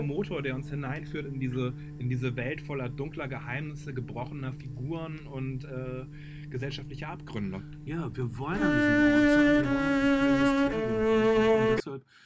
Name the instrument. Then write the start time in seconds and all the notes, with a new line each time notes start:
cello
0.00 D3
8.57 D4
9.64 C#4
10.70 A3